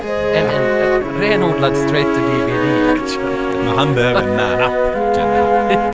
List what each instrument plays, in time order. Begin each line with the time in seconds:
0.00 cello G#3 G#4, horn C5, flute D#5
0.51 cello F#4
1.00 cello C#3 E4, horn G#4, flute C#5
2.00 cello C#4
2.48 cello B3 D#4
2.97 cello A#3 C#4, horn F#4
3.93 cello B3, flute D#5
4.00 cello B3
4.93 cello G#3, horn G#4, flute F5